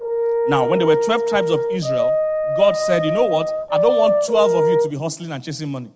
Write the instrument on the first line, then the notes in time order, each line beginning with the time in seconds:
horn
0.00 A#4
1.82 D#5
3.69 D5
4.28 A#4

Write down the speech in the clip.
Now, when there were 12 tribes of Israel, God said, You know what? I don't want 12 of you to be hustling and chasing money.